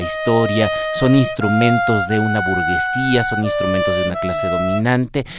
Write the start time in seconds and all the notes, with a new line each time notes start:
0.00 D#5
1.39 F5
2.08 F#5
3.43 D5
4.12 E5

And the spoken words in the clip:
historia, son instrumentos de una burguesía, son instrumentos de una clase dominante